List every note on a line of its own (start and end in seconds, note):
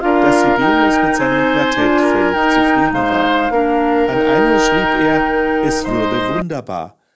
0.00 0.58 D4
0.00 0.59 F4
0.00 1.20 A#4
0.00 0.58 F5
0.58 1.16 D#4
0.58 1.76 D#4
0.58 1.17 G5
1.17 1.75 C4
1.17 2.01 C5
1.17 2.33 G#5
1.75 2.33 D4
1.75 2.34 F4
2.01 2.89 A#4
2.33 2.92 D#4
2.33 3.51 D#4
2.33 2.91 G5
2.92 3.49 G#3
2.92 3.52 C5
2.92 4.09 F5
3.49 4.08 A#3
3.49 4.09 D4
3.49 5.83 A#4
4.09 5.86 D#3
4.09 6.42 D#4
4.09 5.84 G5
5.83 6.42 G#3
5.83 6.42 C5
5.83 6.42 D#5